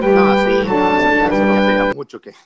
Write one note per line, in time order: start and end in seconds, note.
0.00 0.64 G3
0.00 0.64 G4
0.00 0.64 B4
0.00 0.64 G5
0.64 1.28 F#3
0.64 1.92 D4
0.64 1.29 A4
0.64 1.30 A5
1.29 1.92 G3
1.29 1.92 B4
1.29 1.92 G5